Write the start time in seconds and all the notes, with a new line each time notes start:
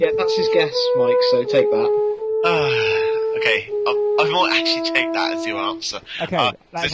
0.00 A4
0.72 B4
1.44 G#4
2.17 A4
3.67 G#4
4.37 E4